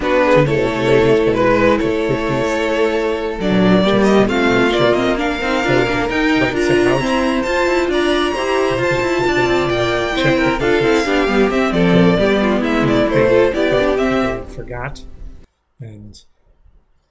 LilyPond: <<
  \new Staff \with { instrumentName = "violin" } { \time 4/4 \tempo 4 = 133 b'4 cis''2 b'4 | cis''2.~ cis''8 d''8~ | d''4 dis''8 f''4 d''8 dis''8 f''8~ | f''4. g''4 ais''4.~ |
ais''8 a''4 ais''2 a''8~ | a''4. g''2 f''8~ | f''4. e''8 d''2 | e''8 d''8 c''4 d''4 e''4 | }
  \new Staff \with { instrumentName = "violin" } { \time 4/4 fis'8 gis'8 a'2 b'4 | a'1~ | a'8 g'4 f'2 ais'8~ | ais'2.~ ais'8 c''8~ |
c''4. d''4 c''4.~ | c''8 d''2 c''8 ais'8 a'8~ | a'8 g'4. a'4 g'8 f'8 | e'4. a'8 g'2 | }
  \new Staff \with { instrumentName = "viola" } { \time 4/4 d'4 e'2.~ | e'2.~ e'8 d'8~ | d'8 ais4 c'4 ais8 c'8 d'8 | dis'8 f'8 d'8 dis'4 f'4 c'8~ |
c'8 f'2 g'4 f'8~ | f'2~ f'8 e'4 f'8 | e'8 d'8 b8 c'4. b4~ | b4 a8 f'8 e'8 d'8 c'4 | }
  \new Staff \with { instrumentName = "cello" } { \time 4/4 b4 a2 gis4 | a2.~ a8 fis8~ | fis8 g4 a4 ais4. | c'8 d'8 ais8 dis'4 d'4 e'8~ |
e'8 f'8 e'8 d'4 e'4 f'8 | e'8 d'8 c'8 ais4 c'4 d'8 | c'8 b8 g8 c'8 f4 g4 | gis4 a4 b4 c'4 | }
>>